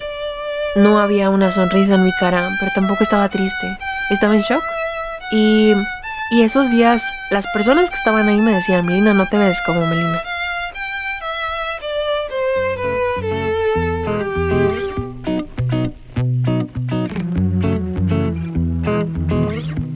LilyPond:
\new Staff \with { instrumentName = "violin" } { \time 4/4 \tempo 4 = 127 d''2. e''4 | fis''4 g''4 e''4 fis''4 | g''4 e''2 fis''4~ | fis''8. a''4 g''2 f''16~ |
f''8. g''4 a''4 g''4 f''16~ | f''8. e''4 f''4 g''4 e''16~ | e''4 d''4 c''4 b'4 | a'2 g'2 | }